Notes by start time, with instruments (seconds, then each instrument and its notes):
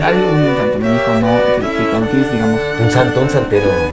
0.00 cello D4 F#4, horn A4, violin D5
0.40 cello B3, horn B4
0.79 cello A#3 G4, horn C#5, violin E5
1.20 cello B3 F#4, horn B4, violin D5
1.61 cello C#4 E4, horn A4, violin E5
1.98 cello D4, violin F#5
2.41 cello D3
2.83 cello D4
3.20 cello C4
3.51 cello B3, horn B4, violin G#5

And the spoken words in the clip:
alguien- un santo me dijo, no, que, que cuando tienes, digamos, Un santo, un santero.